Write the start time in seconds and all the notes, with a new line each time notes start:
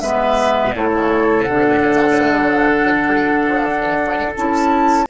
0.00 G#3 B3 B4 E5
0.75 A3 E4 A4 C#5
1.43 D3 D4 F#5
3.62 D4
4.36 C#4 E4 A5